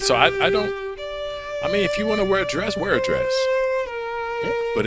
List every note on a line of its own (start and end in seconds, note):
0.00 0.96 G4
0.97 2.90 D5
2.90 3.86 C5
3.86 4.83 A#4